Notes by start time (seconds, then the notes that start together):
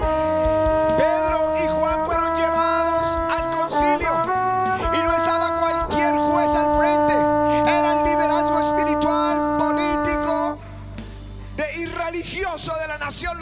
0.00 D#4
2.10 E4
3.73 D4
4.02 E4
4.27 F#4
4.81 E4
5.90 D4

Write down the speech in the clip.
Pedro y Juan fueron llevados al concilio. Y no estaba cualquier juez al frente. Era el liderazgo espiritual, político y religioso de la nación.